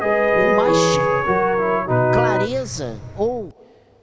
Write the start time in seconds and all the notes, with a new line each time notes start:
0.00 G#3 G#4 B4 D#5
0.35 F#3
0.65 E3 C#5
0.93 C#3
1.24 F#3 F#4 A#4
1.58 E4
1.83 B2 D#4 F#4 B4